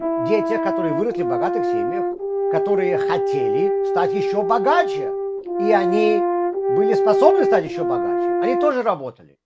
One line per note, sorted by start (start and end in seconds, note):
0.00 1.08 E4
1.10 2.18 F4
2.18 5.45 G4
5.45 6.53 F4
6.53 7.62 G4
7.65 8.71 F4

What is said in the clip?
детях, которые выросли в богатых семьях, которые хотели стать еще богаче. И они были способны стать еще богаче. Они тоже работали.